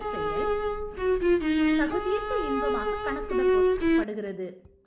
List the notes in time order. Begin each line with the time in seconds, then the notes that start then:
0.00 G#4
0.97 F#4
1.21 F4
1.40 D#4
1.89 G#4
3.30 F#4
3.81 E4